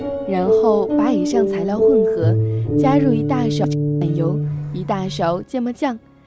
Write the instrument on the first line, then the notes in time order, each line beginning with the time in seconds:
tuba
0.00 C#4
0.45 A3
0.88 D4
1.32 G3
1.77 A3
2.21 A2
2.67 D3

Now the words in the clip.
然后把以上材料混合，加入一大勺奶油、一大勺芥末酱，